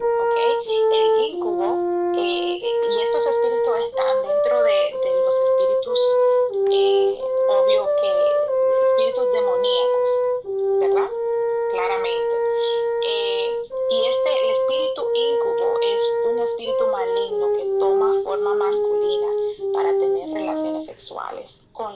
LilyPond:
\new Staff \with { instrumentName = "horn" } { \time 4/4 \tempo 4 = 92 ais'4 a'4 f'2 | ais'2 c''8 d''4 c''8~ | c''4 b'4 g'4 c''4 | d''4 c''4 b'2 |
g'4 ais'2.~ | ais'4 c''2 ais'4~ | ais'4. c''8 ais'8 gis'8 g'4 | gis'2 g'4 dis'4 | }